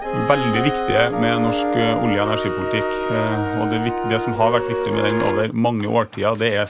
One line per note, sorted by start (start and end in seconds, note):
0.00 1.10 C4
0.00 2.19 G#4
0.00 1.09 D#5
0.00 0.54 G#5
0.54 1.08 F#5
1.10 2.19 D4
1.10 4.89 A#4
1.10 2.17 F5
2.17 4.34 D#4
2.17 3.25 F#4
2.17 3.27 D#5
3.25 3.80 D#4
3.25 4.37 F#5
3.82 4.37 F4
4.34 5.43 A#3
4.34 4.89 F#4
4.34 5.45 C#5
4.89 5.44 F4
4.89 5.44 G#4